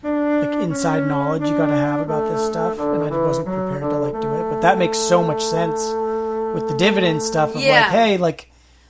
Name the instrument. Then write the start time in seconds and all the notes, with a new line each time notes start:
bassoon
0.03 D4
0.69 C#4
1.39 D4
2.07 A3
2.76 D3
3.08 E3
3.45 F#3
3.79 D3
4.12 A3